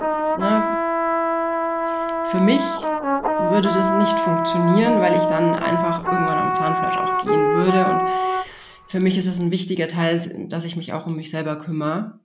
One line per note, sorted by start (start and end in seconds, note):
0.00 0.39 D#4
0.39 2.81 E4
2.82 3.02 D#4
3.02 3.22 C#4
3.26 3.63 D#4
3.63 4.83 E4
4.83 5.60 D#4
5.60 6.00 E4
6.05 7.26 F#4
7.26 7.66 G#4
7.66 8.47 F#4